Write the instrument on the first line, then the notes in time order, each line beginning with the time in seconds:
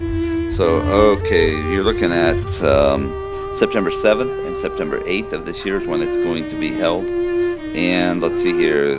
viola
0.00 E4
0.62 D4
1.20 A4
1.51 G4
1.82 F4
2.42 G4
5.76 F4
6.37 D#4
6.99 F4
7.57 D#4
8.18 F4